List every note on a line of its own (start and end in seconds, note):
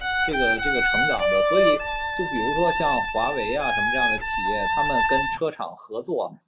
0.00 0.30 F#5
0.32 0.58 G5
0.58 1.18 F#5
1.18 1.78 D5
1.79 3.59 A5
3.59 4.19 G#5
4.21 5.37 A5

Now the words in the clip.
这个这个成长的。所以就比如说像华为啊什么这样的企业，他们跟车厂合作。